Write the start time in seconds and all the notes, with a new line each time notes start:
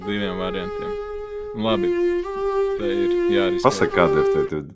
0.01 G#4
1.68 F4
2.23 G4
2.80 F4
3.64 G4
3.78 G#4
3.90 G4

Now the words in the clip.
diviem variantiem. Nu, labi, tā ir jāriskē. Pasaka, kādi ir tie, tie,